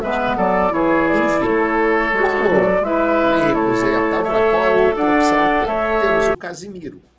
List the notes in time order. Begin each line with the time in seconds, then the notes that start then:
0.00 G#3 B3 B4 E5
0.36 F#3 A4 D5
0.69 E3 E4 G#4 C#5
1.08 D5
1.40 A3 A4 C#5
2.12 G#3 F#4
2.51 F#3 D5
2.80 G#3 E4 B4 E5
3.54 A3 A4 C#5
4.24 A4 C#5 E5
4.95 D4 D5 F#5
5.65 A3 C#5 E5
6.03 G4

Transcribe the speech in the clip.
da Enfim, como me recusei a tal, falei, qual a outra opção eu tenho? Temos o Casimiro.